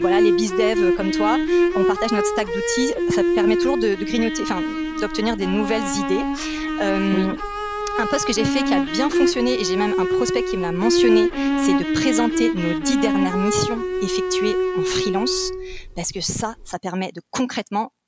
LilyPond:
\new Staff \with { instrumentName = "viola" } { \time 4/4 \tempo 4 = 122 f'4 fis'8 f'8 dis'4 f'8 fis'8 | gis'4 ais'4 f'2 | dis'2. cis'4~ | cis'4 dis'2 gis'4~ |
gis'4 cis'4 dis'8 f'8 fis'4~ | fis'2 f'4 cis'4 | dis'4 e'8 dis'8 cis'4 gis'4 | fis'1 | }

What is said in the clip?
voilà, les biz dev comme toi. On partage notre stack d'outils. Ça permet toujours de, de grignoter, enfin, d'obtenir des nouvelles idées. Euh, un poste que j'ai fait qui a bien fonctionné et j'ai même un prospect qui me l'a mentionné, c'est de présenter nos dix dernières missions effectuées en freelance parce que ça, ça permet de concrètement